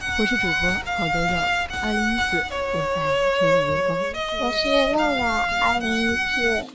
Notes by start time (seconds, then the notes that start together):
0.00 F#5
0.86 F5
1.69 F#5
2.50 C#5
4.14 D#5
4.98 F5
5.80 F#5